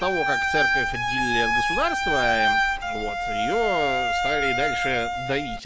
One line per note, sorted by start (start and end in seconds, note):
0.00 0.93 G5
0.93 1.83 G#5
1.83 2.77 G5
2.81 5.60 F5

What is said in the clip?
того, как церковь отделили от государства, э, вот, ее стали дальше давить